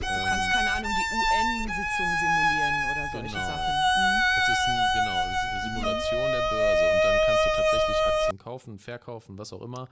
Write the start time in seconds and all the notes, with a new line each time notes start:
0.02 F#5
0.83 A5
1.67 G#5
3.33 F#5
5.83 D#5